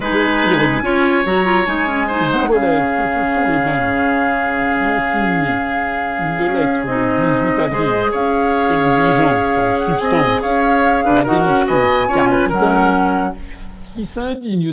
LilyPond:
<<
  \new Staff \with { instrumentName = "flute" } { \time 4/4 \tempo 4 = 144 gis''2. ais''4 | gis''4. fis''8 f''2~ | f''1~ | f''1~ |
f''8 dis''2. f''8~ | f''2.~ f''8 fis''8 | gis''4 f''2 fis''4 | gis''2 fis''2 | }
  \new Staff \with { instrumentName = "oboe" } { \time 4/4 b'2 cis''2~ | cis''4 c''4 gis'2~ | gis'1~ | gis'1~ |
gis'2~ gis'8 c''4 cis''8~ | cis''1 | dis''4 cis''4. b'8 ais'4 | dis''4 cis''8 b'8 ais'2 | }
  \new Staff \with { instrumentName = "clarinet" } { \time 4/4 dis'2 f'4 fis'8 f'8 | dis'8 cis'8 dis'4 cis'2~ | cis'1~ | cis'1~ |
cis'8 dis'2 gis'4.~ | gis'1~ | gis'2. fis'4~ | fis'4 f'4 cis'2 | }
  \new Staff \with { instrumentName = "bassoon" } { \time 4/4 gis2 cis'4 fis4 | gis2 cis2~ | cis1~ | cis2.~ cis8 cis'8~ |
cis'8 c'2 gis4 cis'8~ | cis'1 | c'4 cis'4. d'8 dis'8 cis'8 | b4 cis'4 fis2 | }
>>